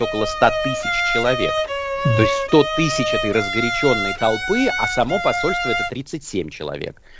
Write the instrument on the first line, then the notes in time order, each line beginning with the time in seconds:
violin
0.00 D#5
0.82 F5
1.24 D#5
1.67 C#5
2.48 D#5
3.32 F5
4.18 F#5
5.09 F5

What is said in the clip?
около 100 тысяч человек. То есть 100 тысяч этой разгоряченной толпы, а само посольство это 37 человек.